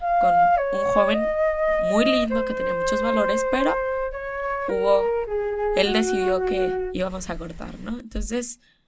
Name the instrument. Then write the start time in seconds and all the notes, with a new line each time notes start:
flute
0.00 F5
0.57 C#5
1.12 D#5
2.29 C5
4.12 C#5
4.68 A#4
5.26 G#4
5.83 F#4